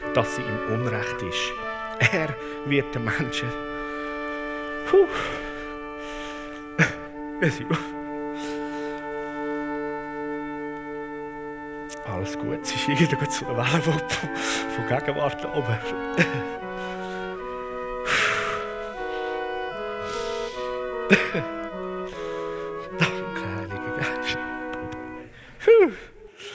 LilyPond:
<<
  \new Staff \with { instrumentName = "flute" } { \time 4/4 \tempo 4 = 76 d''2 e''4 fis''4~ | fis''1~ | fis''1~ | fis''1 |
a''4 g''2 fis''4~ | fis''2 dis''4 e''4 | fis''4 e''4 dis''4 e''8 dis''8 | cis''2 b'2 | }
  \new Staff \with { instrumentName = "oboe" } { \time 4/4 a'4 b'8 d''4 cis''8 d''4~ | d''1~ | d''4 a'2.~ | a'1~ |
a'4 b'4 a'4. b'8 | cis''4 b'8 ais'8 b'2~ | b'1~ | b'4 ais'4 fis'2 | }
  \new Staff \with { instrumentName = "clarinet" } { \time 4/4 fis'2 a'2~ | a'1~ | a'4 d'2.~ | d'1~ |
d'2 e'4 d'4 | cis'4 fis'2 gis'4 | fis'4 gis'4 fis'4 e'8 fis'8 | gis'4 fis'8 e'8 dis'2 | }
  \new Staff \with { instrumentName = "bassoon" } { \time 4/4 d'8 cis'8 b4 a4 d'4~ | d'1~ | d'2 d2~ | d2. d'4 |
c'4 b4 cis'4 d'4 | ais4 fis4 b4 gis4 | dis4 gis8 ais8 b8 ais8 gis8 fis8 | e4 fis4 b,2 | }
>>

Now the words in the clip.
dass sie im Unrecht ist. Er wird den Menschen. Puh. Alles gut, es ist irgendwie so eine Welle von, von Gegenwart oben. Danke, Heiliger Geist.